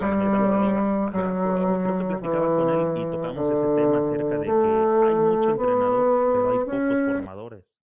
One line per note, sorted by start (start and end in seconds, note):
0.00 1.11 G3
1.12 2.21 F#3
2.21 3.32 E3
3.34 4.45 D3
4.45 5.56 A3
5.56 6.66 B3
6.66 7.21 C#4